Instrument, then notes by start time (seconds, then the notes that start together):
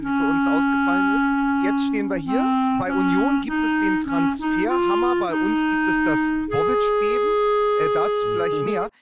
clarinet
0.00 C#4
2.24 C4
2.85 C#4
3.46 D#4
4.04 C#4
4.38 D#4
4.66 F4
5.28 D#4
6.48 G#4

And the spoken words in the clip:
sie für uns ausgefallen ist. Jetzt stehen wir hier. Bei Union gibt es den Transferhammer, bei uns gibt es das Bobic-Beben. Äh, dazu gleich mehr.